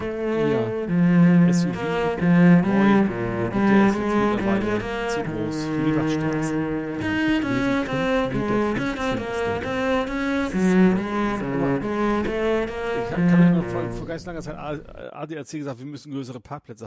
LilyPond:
\new Staff \with { instrumentName = "cello" } { \time 4/4 \tempo 4 = 137 a2 f2 | ais4 f4 g4 ais,4 | g4 gis4 g8 gis8 ais4 | dis1 |
dis'4 cis'4 c'4 gis4 | cis'8 c'8 ais4 c'4 cis'4 | fis4 gis4 cis4 gis4 | a4 ais4 f4 ais,4 | }